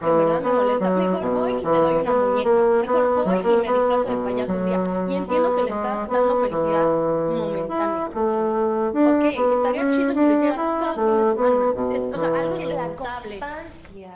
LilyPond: \new Staff \with { instrumentName = "bassoon" } { \time 4/4 \tempo 4 = 148 e4 b4 fis4 b,4 | e4 b4 ais4 b4 | fis8 ais8 b4 b,4 fis4~ | fis4 b4 gis4 b4 |
e2. e'4 | a2 d'4 b4 | cis'4 d'4 e'4 a4 | b4 b,4 e2 | }